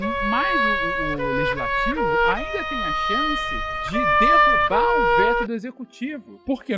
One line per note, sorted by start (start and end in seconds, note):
0.00 1.17 C#5
1.18 1.55 B4
1.55 1.94 C#5
1.96 2.34 A#4
2.35 3.91 D#5
3.92 4.70 D5
4.70 5.47 A#4